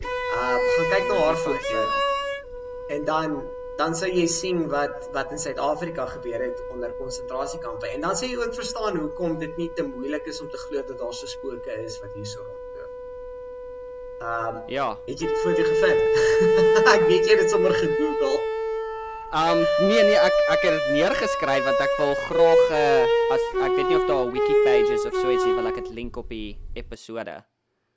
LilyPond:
\new Staff \with { instrumentName = "violin" } { \time 4/4 \tempo 4 = 74 b'2 cis''4 b'4~ | b'1~ | b'1~ | b'1~ |
b'2~ b'8. a'4~ a'16~ | a'1 | d''2 cis''4. b'8 | ais'4 fis'4 gis'4 fis'4 | }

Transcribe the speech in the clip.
Uh gaan kyk na haar foto. En dan dan sal jy sien wat wat in Suid-Afrika gebeur het onder konsentrasiekampe. En dan sê jy ook verstaan hoekom dit nie te moeilik is om te glo dat daar so spooke is wat hierso rondloop. Um ja, het jy die foto gevind? ek weet jy het dit sommer gegoogel. Um nee nee ek ek het dit neergeskryf want ek wil graag uh, as ek weet nie of daar 'n wiki page is of so iets nie wil ek dit link op die episode.